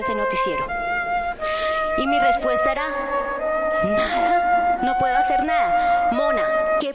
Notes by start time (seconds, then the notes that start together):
0.00 C5
0.67 F5
1.38 D#5
2.05 F5
2.40 D#5
2.75 C#5
3.39 D#5
4.08 F5
4.76 F#5
5.45 F5
6.13 D#5